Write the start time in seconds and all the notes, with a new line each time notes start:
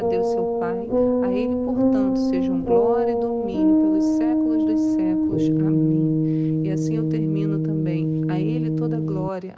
0.00 A#3
0.90 B3
1.76 C4
2.66 A#3
3.53 D#4
5.31 D#3